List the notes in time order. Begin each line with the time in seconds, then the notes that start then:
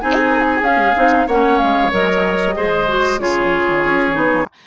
0.00 C4 D#4 G#4 G#5
0.61 C#4 F5
0.95 C4 D#4
1.26 A#3 C#4 C#5 F#5
1.58 G#3 F5
1.91 F#3 A#4 D#5
2.55 G#3 G#4 C5
2.87 F#4
3.19 C#3 F4 G#4 C#5
3.84 C#4
4.11 B3 D#4